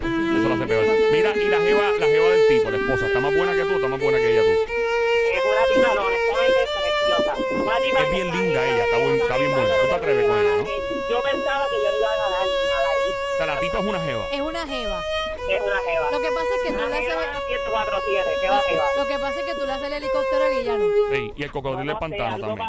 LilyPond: \new Staff \with { instrumentName = "violin" } { \time 4/4 \tempo 4 = 90 e'4 a'4 gis'4 a'4 | g'2 a'4 ais'4 | c''4 ais'8 c''8 d''4 c''4~ | c''8 ais'4. c''4 gis'4 |
cis''1~ | cis''2 dis''4 b'4~ | b'2 cis''2~ | cis''2 c''4 gis'4 | }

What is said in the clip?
Sí, eso lo hace eso peor. lo hace peor. Mira, y la jeva, la jeva del tipo, la esposa, ¿está más buena que tú o está más buena que ella tú? Es una tipa, no, honestamente preciosa. Una tipa Es bien está linda ella, está buen- está bien buena. Tú te atreves con ella, ¿no? Yo pensaba que yo no iba a ganar ni nada ahí. O sea, la tipa es una jeva. Es una jeva. Es una jeva. Lo que pasa es que tú le haces... jeva 747, jeva, jeva. Lo, lo que pasa es que tú le haces el helicóptero y ella no. Sí, y el cocodrilo sé, pantano también.